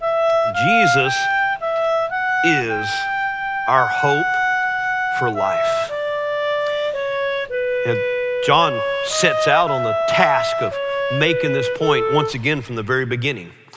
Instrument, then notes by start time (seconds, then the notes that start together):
clarinet
0.00 E5
0.53 F5
1.04 G5
1.59 E5
2.09 F#5
2.68 G5
3.74 F#5
5.34 E5
5.88 D5
6.93 C#5
7.49 B4
8.57 C#5
9.10 D#5
9.65 E5
10.71 C#5
11.24 B4
11.78 A4